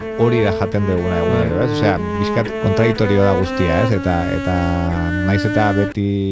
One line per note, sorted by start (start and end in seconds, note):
0.00 0.73 A3
0.74 0.98 G#3
0.98 1.47 A3
1.48 1.96 D3
1.96 2.45 G#3
2.47 2.96 A3
2.96 3.44 B3
3.44 3.92 C4
3.92 4.90 C#4
4.93 5.92 D4